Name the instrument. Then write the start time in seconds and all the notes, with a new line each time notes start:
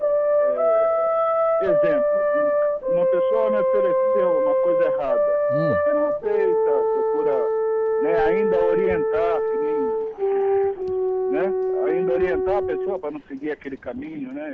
horn
0.00 D5
0.57 E5
1.67 D5
2.81 C5
5.06 D5
6.22 A4
10.18 G4
10.76 F#4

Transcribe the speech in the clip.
é, exemplo, um- uma pessoa me ofereceu uma coisa errada. Hum. Você não aceita, procura né, ainda orientar, que nem. Né, ainda orientar a pessoa para não seguir aquele caminho, né?